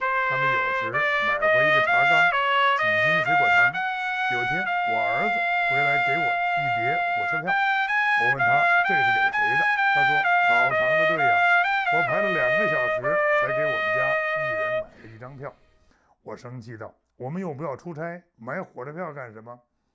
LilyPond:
\new Staff \with { instrumentName = "trumpet" } { \time 4/4 \tempo 4 = 129 c''2 d''4 dis''4 | f''4 cis''4 dis''4 f''4 | fis''2 f''2~ | f''1 |
g''4 gis''4 f''4 g''4 | gis''4 g''4 f''4 dis''4 | f''4 g''8 f''8 dis''2 | d''4 dis''2. | }